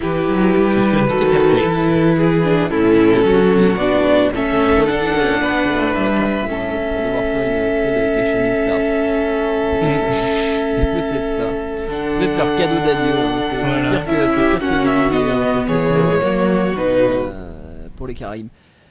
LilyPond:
<<
  \new Staff \with { instrumentName = "violin" } { \time 4/4 \tempo 4 = 111 b'1~ | b'4 a'2 d''4 | e''4 fis''2 e''4~ | e''1~ |
e''1~ | e''2 fis''2~ | fis''2 e''4 fis''8 e''8 | dis''4 cis''2 b'4 | }
  \new Staff \with { instrumentName = "violin" } { \time 4/4 g'2 a'2 | gis'4 e'4 fis'2 | a'2 b'2 | a'1~ |
a'1~ | a'1~ | a'2~ a'8 g'8 fis'4~ | fis'4 gis'4 fis'2 | }
  \new Staff \with { instrumentName = "viola" } { \time 4/4 e'2 fis'4 e'4~ | e'8 d'8 cis'2 d'4 | cis'4 d'2. | cis'1~ |
cis'1~ | cis'2 d'2~ | d'2 e'4 cis'4 | b4. ais16 gis16 ais4 dis'4 | }
  \new Staff \with { instrumentName = "cello" } { \time 4/4 e8 fis8 g4 dis4 e4~ | e4 a,4 fis4 b4 | a4 d'8 cis'8 b8 a8 g4 | a1~ |
a1~ | a2 d2~ | d4 d'4 cis'4 ais4 | b4 e4 fis4 b,4 | }
>>